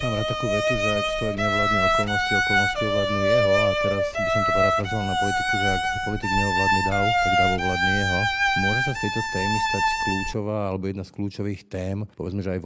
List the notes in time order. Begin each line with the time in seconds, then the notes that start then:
0.00 D#5
1.37 E5
2.07 F#5
2.75 D5
4.14 E5
4.84 F#5
6.22 A5
6.91 F5
7.58 G5
8.94 A5